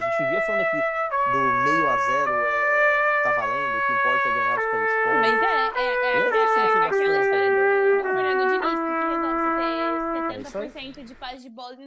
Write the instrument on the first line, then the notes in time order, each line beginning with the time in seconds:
trumpet
0.00 E5
1.11 C#5
2.26 D5
3.41 C#5
4.56 A4
5.74 B4
6.30 A4
6.90 G4
8.03 F#4
8.63 E4